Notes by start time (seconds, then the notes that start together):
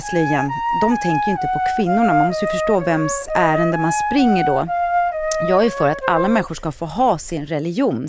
0.00 G#5
0.48 A#5
0.90 G#5
1.36 F#5
1.85 F5
2.29 D#5
2.78 C#5
3.27 D#5
3.72 G#5
4.16 F#5
4.66 F5
5.11 D#5
5.57 C#5
6.00 C5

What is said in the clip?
slöjan. De tänker ju inte på kvinnorna. Man måste ju förstå vems ärende man springer då jag är för att alla människor ska få ha sin religion.